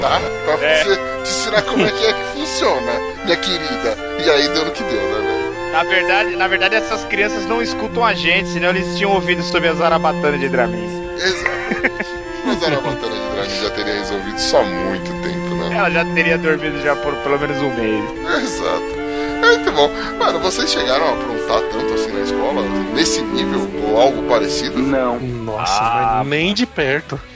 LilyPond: <<
  \new Staff \with { instrumentName = "violin" } { \time 4/4 \tempo 4 = 76 f''4 e''8 f''8 g''4 a''4 | g''4 f''4 g''4 a''4 | g''2 a''2~ | a''2~ a''8 g''8 a''4~ |
a''4 g''2 a''4~ | a''4 g''2 a''4 | f''4 e''4 d''4 a'4 | g'8 fis'8 e'4 d'2 | }
  \new Staff \with { instrumentName = "violin" } { \time 4/4 c''2 d''4 c''4 | e''4 d''4 c''8 ais'8 c''4 | d''4 c''2.~ | c''1 |
d''2 c''2~ | c''8 d''16 e''16 d''4 c''8 ais'8 a'4~ | a'4. g'4. fis'8 e'8 | d'4. cis'8 a2 | }
  \new Staff \with { instrumentName = "viola" } { \time 4/4 a'4 g'2~ g'8 a'8 | ais'4 a'4 g'4 f'4~ | f'8 e'16 d'16 e'4 f'2~ | f'1~ |
f'2 e'4 f'4~ | f'2 e'2 | d'4 cis'4 d'4. a8 | b8 d'8 a8 g8 fis2 | }
  \new Staff \with { instrumentName = "cello" } { \time 4/4 a8 b8 c'4 b4 c'4 | cis'4 d'4 e'4 f'4 | ais4 c'4 f2~ | f2 f'4. e'8 |
d'8 c'8 ais4 c'4 f4~ | f4 ais4 c'4 cis'4 | d'4 a4 b8 c'8 d'8 cis'8 | b8 g8 a8 g8 d2 | }
>>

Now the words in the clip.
Tá? Pra É. você te ensinar como é que é que funciona, minha querida. E aí deu no que deu, né, velho? Na verdade, na verdade, essas crianças não escutam a gente, senão eles tinham ouvido sobre a Zarabatana de Dramin. Exatamente. A Arabatana de Dramin já teria resolvido isso há muito tempo, né? Ela já teria dormido já por pelo menos um mês. Exato. É, Muito bom. Mano, vocês chegaram a aprontar tanto assim na escola, nesse nível, ou algo parecido? Não. Nossa, Ah, mas nem de perto.